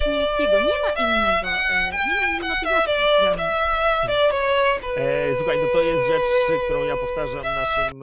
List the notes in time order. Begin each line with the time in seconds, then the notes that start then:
0.00 D5
0.95 E5
1.43 F#5
1.91 G5
2.42 F#5
2.64 E5
2.86 D5
3.38 E5
4.07 D5
4.30 C#5
4.82 B4
7.42 E5